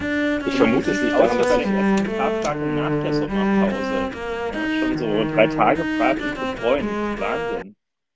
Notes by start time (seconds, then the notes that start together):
0.00 D4
0.41 C#4
0.83 D4
1.24 B3
1.63 G3
2.06 A3
2.48 D3
3.28 G3
3.70 C4
4.13 A#3
4.53 D#4
4.94 D#3
5.75 D#4
6.19 D4
6.35 C4
6.57 A#3
6.81 G#3
7.17 A#3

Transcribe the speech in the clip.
Ich Und vermute, es liegt aus daran, dass bei der ich, ersten K-Frage nach der Sommerpause. Ja, schon so drei Tage brat und gebräunt. Wahnsinn.